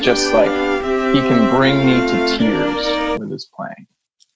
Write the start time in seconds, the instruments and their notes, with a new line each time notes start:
0.00 cello B3, viola D4, violin G4 G5
0.45 violin F5
0.82 cello C4, viola C4, violin E5
1.59 cello A3, violin F4 F5
2.39 cello A#3, viola D4, violin A#4 D5
2.79 viola D#4